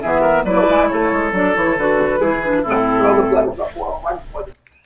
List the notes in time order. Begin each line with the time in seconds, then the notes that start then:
0.00 E3 B3 G#4 E5
0.21 A#4
0.44 F#3 E4 B4 D5
0.68 G#3
0.87 A3 A4 C#5
1.12 G#3
1.32 F#3 D4 D5
1.53 E3 E4 C#5
1.77 D3 F#4 B4
2.20 E3 E4 G#4
2.43 D4
2.62 A2 C4 E4 A4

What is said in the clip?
né? Por isso que não deu nada, né? Você tá senador do Acre, porra, vai foda-se.